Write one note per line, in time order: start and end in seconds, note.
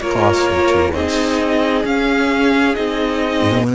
0.00 0.92 A#3
0.00 0.93 F4
0.00 0.93 A#4
0.00 0.91 C#5
0.93 1.84 C4
0.93 1.83 D#4
0.93 3.65 G#4
0.93 1.85 D#5
1.83 2.73 C#4
1.83 2.75 C#4
1.83 2.74 F5
2.73 3.65 C4
2.73 3.64 D#4
2.73 3.65 D#5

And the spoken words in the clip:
costly to us. Even when